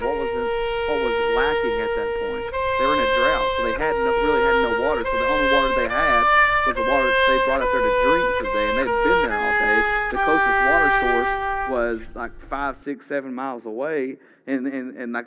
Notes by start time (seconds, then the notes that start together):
0.00 A#4
2.52 C5
3.80 A#4
5.04 C5
5.89 D5
6.75 C5
7.59 B4
8.43 C5
8.85 A#4
9.29 G#4
10.14 G4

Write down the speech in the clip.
What was it? What was lacking at that point? They were in a drought, so they had no, really had no water. So the only water they had was the water that they brought up there to drink for the day, and they had been there all day. The closest water source was like five, six, seven miles away, and, and, and like